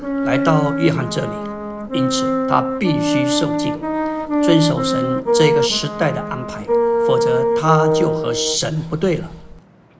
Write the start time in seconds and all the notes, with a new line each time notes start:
0.00 C#4
0.94 G#3
1.88 C4
2.82 D4
3.81 D#4
4.28 D4
4.74 C4
5.25 A#3
5.69 G#3
6.66 A#3
7.62 D#3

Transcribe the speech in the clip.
来到约翰这里，因此他必须受敬，遵守神这个时代的安排，否则他就和神不对了。